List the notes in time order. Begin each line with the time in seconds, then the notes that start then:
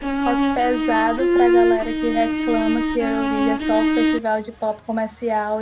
0.01 C#4
0.58 D#4
1.18 F4
1.82 D#4
2.99 C#4
3.59 D#4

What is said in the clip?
rock pesado pra galera que reclama que Eurovision é só um festival de pop comercial